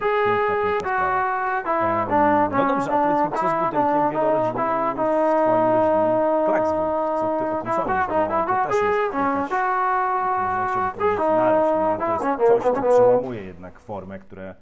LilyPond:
\new Staff \with { instrumentName = "trombone" } { \time 4/4 \tempo 4 = 145 gis'2 fis'2 | e'4 d'4 cis'4 d'4 | e'4 d'4 dis'4 e'4 | dis'1~ |
dis'2~ dis'8 e'8 fis'8 dis'8 | e'8 fis'8 gis'4 cis'4 fis'4~ | fis'2~ fis'8 gis'8 dis'4~ | dis'4 e'8 cis'8 ais8 b16 cis'16 b4 | }